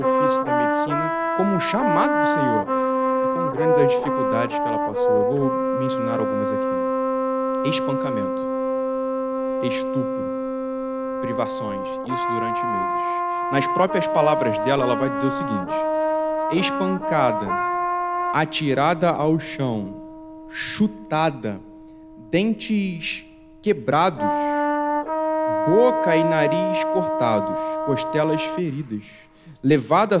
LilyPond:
\new Staff \with { instrumentName = "trombone" } { \time 4/4 \tempo 4 = 67 c'8 d'8 e'4 d'4 c'4 | b8 c'8 d'8 b8 c'2~ | c'1~ | c'4. f'2 dis'8~ |
dis'8 cis'4 dis'4 cis'8 dis'8 f'8~ | f'8 dis'2.~ dis'8~ | dis'2. d'4 | dis'1 | }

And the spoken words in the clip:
ofício da medicina como um chamado do Senhor. E com grandes as dificuldades que ela passou. Eu vou mencionar algumas aqui: espancamento, estupro, privações, isso durante meses. Nas próprias palavras dela, ela vai dizer o seguinte: espancada, atirada ao chão, chutada, dentes quebrados, boca e nariz cortados, costelas feridas, levada